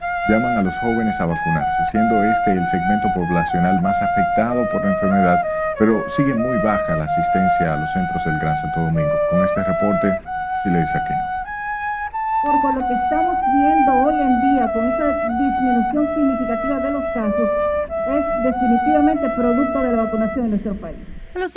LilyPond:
\new Staff \with { instrumentName = "flute" } { \time 4/4 \tempo 4 = 94 f''4 fis''4 gis''8 fis''8 f''4 | fis''4 gis''8 fis''8 f''4 dis''4 | f''8 dis''8 cis''4 dis''4 f''4 | fis''2 d''4 e''4 |
fis''2 gis''4 a''4 | fis''4 g''4 fis''4 e''4 | fis''4 e''2 d''4 | e''4 fis''4 e''2 | }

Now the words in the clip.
llaman a los jóvenes a vacunarse, siendo este el segmento poblacional más afectado por la enfermedad, pero sigue muy baja la asistencia a los centros del Gran Santo Domingo. Con este reporte, si le dice aquí no. Por con lo que estamos viendo hoy en día, con esa disminución significativa de los casos, es definitivamente producto de la vacunación en nuestro país. A los